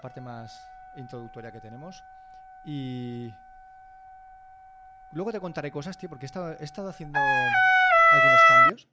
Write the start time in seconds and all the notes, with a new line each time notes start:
0.00 F#5
7.14 G#5
7.53 F#5
7.91 E5